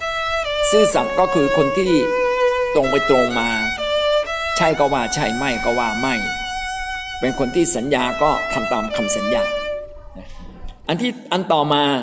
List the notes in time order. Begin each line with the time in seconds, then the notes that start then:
0.00 E5
0.44 D5
0.92 C#5
1.85 B4
2.83 E5
3.30 F#5
3.77 D5
4.26 E5
4.73 F#5
7.98 E5
8.89 D5